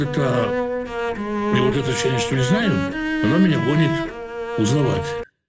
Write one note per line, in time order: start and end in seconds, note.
0.03 0.86 B3
0.86 1.15 A#3
1.16 1.74 G#3
1.74 2.32 A#3
2.35 2.62 B3
2.62 2.92 C#4
2.92 3.50 D#4
3.50 4.08 E4
4.09 5.23 A#3